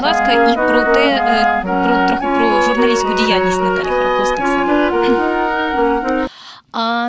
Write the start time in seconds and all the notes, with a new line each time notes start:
0.00 G#3 B3 G#4 F5
0.26 A#3 C#4
0.54 B3 D#4 F#4 D#5
0.84 A#3 C#4
1.07 G#3 B3 F5
1.14 G#4
1.62 F#3 C#4 A#4 F#5
2.19 C#4 F4 C#5 G#5
2.48 B3
2.73 A#3 F#4 A#5
3.02 G#3 B4
3.28 F#3 C#5
3.59 A#4
3.82 B3 D#5 G#5
4.37 C#4 F4 C#5
4.66 D4 B4
4.89 A#3 A#4 F#5
5.16 D#4
5.50 D#4
5.72 A#3 C#4
6.00 C4 D#4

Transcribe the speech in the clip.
ласка, і про те, про трохи про журналістську діяльність Наталі Харакос так само. А